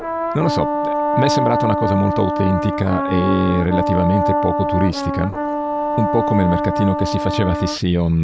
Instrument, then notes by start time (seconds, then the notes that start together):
trombone
0.00 E4
0.38 D4
2.88 C#4
3.68 D4
4.91 C#4
5.34 D4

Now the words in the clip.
Non lo so, mi è sembrata una cosa molto autentica e relativamente poco turistica un po' come il mercatino che si faceva a Tission